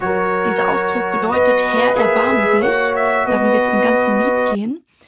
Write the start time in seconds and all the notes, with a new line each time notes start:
0.00 F#3 F#4 A#4 C#5
1.29 B3 B4 D#5
1.95 A#3 G#4 E5
2.30 G#3
2.60 A#3 F#4 C#5 F#5
2.95 E5
3.26 B3 B4 D#5